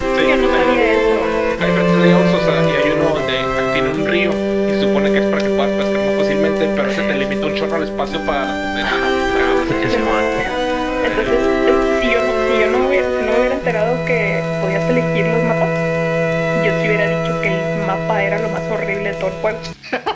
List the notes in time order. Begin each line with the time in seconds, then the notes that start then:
0.00 C4 E4 G4 C5
0.40 B3
0.78 A3 A4
1.19 B4
1.57 F3 A4 C5 D5
2.34 E3 G4 B4
2.75 D3
3.14 C3 C5 E5
3.94 G3 B4 D5
8.08 D4 G5
8.88 C4 E4 G4
9.30 B3
9.66 A3 C5 F#5
10.45 B3 D#4 B4
10.86 C4
11.24 E4 G4 E5
12.03 A3 F#4 C5
12.80 B3 B4 D#5
13.60 E3 G#4 E5